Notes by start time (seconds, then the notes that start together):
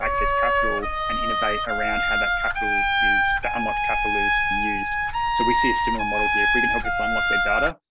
0.00 C#5
0.82 D#5
1.68 F5
2.54 G5
3.42 G#5
5.13 A#5
5.98 G#5
6.84 F5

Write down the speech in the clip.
access capital and innovate around how that capital is, the unlocked capital is used. So we see a similar model here. If we can help people unlock their data